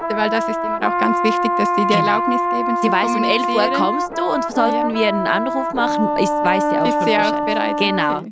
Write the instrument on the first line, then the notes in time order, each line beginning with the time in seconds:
trombone
0.00 E4
0.81 F4
4.12 E4
4.53 D4
4.93 E4
5.77 D4